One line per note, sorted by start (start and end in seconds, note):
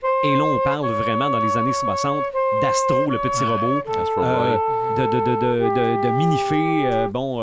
0.02 0.79 C5
0.80 2.33 C#5
2.33 3.07 C5
3.07 3.84 C#5
3.84 5.56 A4
5.56 7.10 G4